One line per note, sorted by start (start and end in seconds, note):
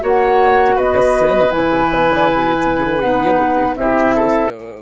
0.00 0.77 A#3
0.00 1.49 F#4
0.00 0.75 C#5
0.00 0.78 F#5
0.75 1.51 B3
0.75 3.75 B4
0.75 1.51 D#5
1.49 3.01 E3
1.49 2.99 E4
1.49 3.00 G#5
3.00 3.75 B3
3.00 3.76 D#4
3.00 3.75 F#5
3.75 4.50 C4
3.75 4.50 E4
3.75 4.15 G4
3.75 4.50 E5
4.15 4.50 A4